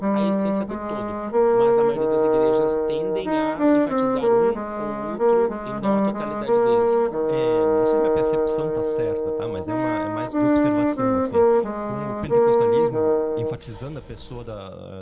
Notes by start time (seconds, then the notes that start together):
0.00 G3
0.68 G#3
1.31 A#3
1.94 D#3
3.24 D#4
3.57 D4
3.89 C4
4.20 A#3
4.54 G#3
5.18 A#3
5.49 G#3
5.82 G3
6.12 G#3
6.46 A#3
7.11 D#3
9.65 D#4
10.31 D4
10.96 C4
11.32 A#3
11.62 G#3
12.28 A#3
12.90 D#3